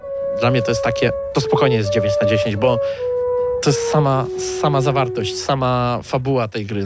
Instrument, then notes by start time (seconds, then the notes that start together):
horn
0.00 C#5
1.38 A4
1.83 D5
2.54 C#5
2.96 B4
3.65 A#4
4.11 F#4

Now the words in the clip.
dla mnie to jest takie, to spokojnie jest 9 na 10, bo to jest sama, sama zawartość, sama fabuła tej gry.